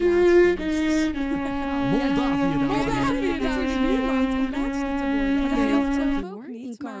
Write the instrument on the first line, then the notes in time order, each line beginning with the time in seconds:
viola
0.00 F4
0.58 D#4
1.14 C#4
3.38 C4
4.53 C#4